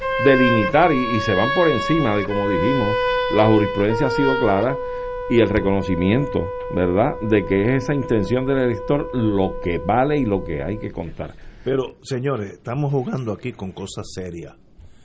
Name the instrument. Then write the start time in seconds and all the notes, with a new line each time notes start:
oboe
0.00 C5
0.72 C#5
2.29 B4
3.88 A#4
4.66 B4